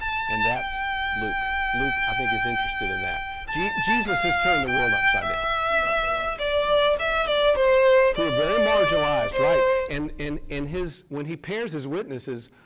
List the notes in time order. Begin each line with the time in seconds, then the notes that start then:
0.00 A5
0.55 G5
3.47 A5
4.07 F5
4.67 G5
5.21 E5
6.38 D5
6.99 E5
7.27 D5
7.55 C5
8.15 D5
9.32 C5